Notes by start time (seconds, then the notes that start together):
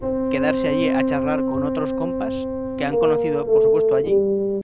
0.01 C4
2.90 A#3
3.46 A3
4.05 G3